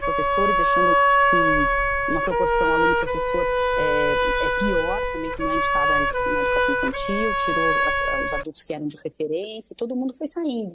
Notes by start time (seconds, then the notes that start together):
0.00 C#5
2.29 A#4
3.05 B4
5.38 C#5
6.13 B4
6.92 C#5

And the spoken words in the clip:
professor e deixando um, uma proporção aluno-professor é, é, pior, também que não é indicada na educação infantil, tirou as, os adultos que eram de referência, todo mundo foi saindo.